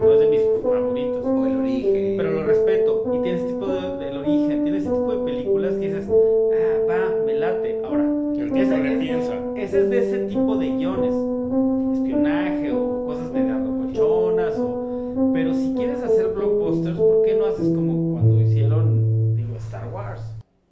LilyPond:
\new Staff \with { instrumentName = "tuba" } { \time 4/4 \tempo 4 = 99 a4 b4 c'4 g4 | a4 b4 cis'4 d'4 | b4 g4 a2~ | a4 d'4 c'4 b4 |
g4 c'4 b4 c'4 | d'4 b4 c'4 a4 | b4 c'4 b8 a8 gis8 e8 | a4 e4 a,2 | }